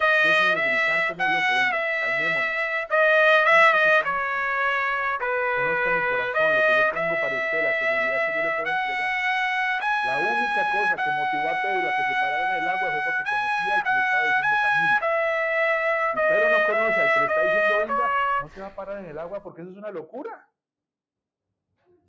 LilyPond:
\new Staff \with { instrumentName = "trumpet" } { \time 4/4 \tempo 4 = 104 dis''4 e''4 fis''4 e''4~ | e''4 dis''4 e''8 dis''8 cis''4~ | cis''4 b'2 dis''4 | e''2. fis''4~ |
fis''4 gis''2 fis''4~ | fis''2. gis''4 | fis''4 gis''4 e''2 | dis''4 e''4 dis''4 cis''4 | }